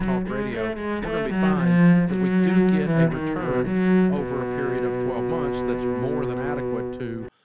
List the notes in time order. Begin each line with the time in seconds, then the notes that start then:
0.00 F#3
0.27 G#3
0.54 A3
0.76 G#3
1.04 A3
1.30 F#3
1.56 F3
2.09 F#3
2.86 E3
3.13 D#3
3.39 B2
3.65 F#3
4.16 B2